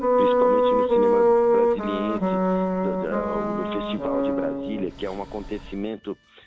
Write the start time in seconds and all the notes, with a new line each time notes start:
0.00 B3
0.88 A#3
1.77 G#3
2.19 F#3
3.10 G#3
3.97 C#3